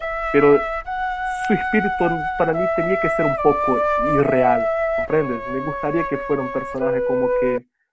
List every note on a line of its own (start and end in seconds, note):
0.00 0.84 E5
0.85 2.53 F#5
2.53 3.37 E5
3.37 4.21 D5
4.23 5.07 E5
5.08 6.77 C#5
6.78 7.58 B4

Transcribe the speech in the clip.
pero su espíritu para mí tenía que ser un poco irreal, ¿comprendes? Me gustaría que fuera un personaje como que